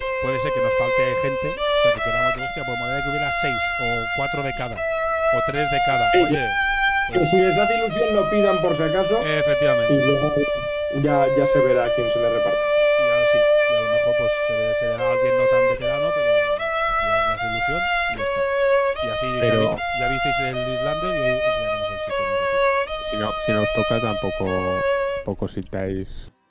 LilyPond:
\new Staff \with { instrumentName = "violin" } { \time 4/4 \tempo 4 = 76 c''2 d''8 e''8 f''4~ | f''2 e''4 f''4 | g''4 f''4 dis''4 d''4~ | d''2 c''4 d''4~ |
d''2. c''4 | d''4 e''4 f''4 cis''4 | dis''4 f''4 dis''2 | cis''4 dis''2 cis''4 | }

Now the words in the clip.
puede ser que nos falte gente, o sea, que queramos, digo, hostia, pues molaría que hubiera seis o cuatro de cada, o tres de cada. Oye, Que pues si les hace ilusión lo pidan por si acaso efectivamente. y luego ya, ya se verá a quién se le reparte. Y a, sí, y a lo mejor pues se le, se le da a alguien no tan veterano, pero pues mira, pues le hace ilusión y ya está. Y así ya Pero- vi- ya, visteis el Islander y hoy enseñaremos el SIC en un ratico. Si no, si nos toca tampoco, tampoco sintáis